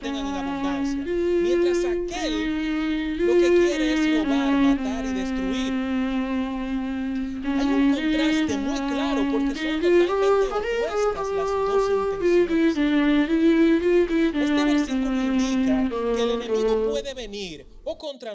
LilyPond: \new Staff \with { instrumentName = "viola" } { \time 4/4 \tempo 4 = 113 cis'2 f'2 | dis'2 f'4 dis'4 | cis'4 c'2.~ | c'2 cis'4 dis'4 |
cis'2 dis'8 f'8 g'8. gis'16 | ais'8 gis'8 g'2 f'8 e'8 | d'4 e'4 f'8 e'8 d'4 | c'2 ais4 a4 | }